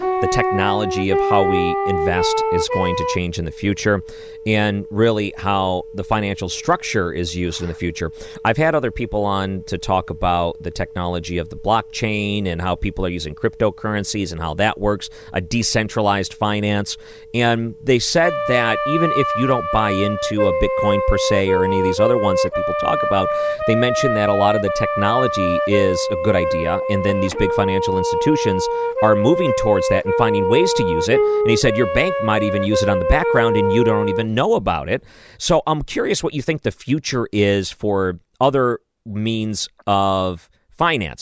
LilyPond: \new Staff \with { instrumentName = "saxophone" } { \time 4/4 \tempo 4 = 56 fis'4 g'4 a'8 b'8 a'4~ | a'1~ | a'1~ | a'1~ |
a'4 d''2 c''4 | ais'8 c''8 d''4 dis''4 d''4 | c''4. ais'4. c''4 | ais'4 gis'8 cis''4 c''8 ais'4 | }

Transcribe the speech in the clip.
the technology of how we invest is going to change in the future and really how the financial structure is used in the future. I've had other people on to talk about the technology of the blockchain and how people are using cryptocurrencies and how that works, a decentralized finance. And they said that even if you don't buy into a Bitcoin per se or any of these other ones that people talk about, they mentioned that a lot of the technology is a good idea. And then these big financial institutions are moving towards that and finding ways to use it. And he said your bank might even use it on the background and you don't even know about it. So I'm curious what you think the future is for other means of finance.